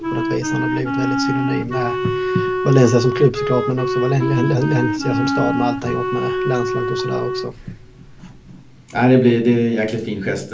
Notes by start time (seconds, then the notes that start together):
0.00 E4
0.39 D#4
0.81 C#4
1.68 F#4
3.32 G#4
3.74 F#4
4.16 E4
4.57 D#4
4.98 C#4
5.83 F#4